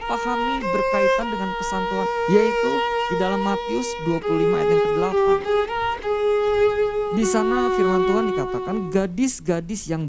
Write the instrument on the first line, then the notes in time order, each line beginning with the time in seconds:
violin
0.00 A#4
0.61 C5
1.21 A#4
4.21 G#4
5.11 G4
5.44 G#4
5.68 A#4
6.02 G#4
7.20 F#4